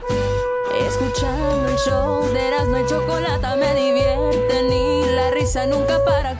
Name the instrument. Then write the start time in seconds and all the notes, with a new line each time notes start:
horn
0.01 B4
1.39 C#5
2.05 B4
3.47 C#5
4.14 B4
5.54 C#5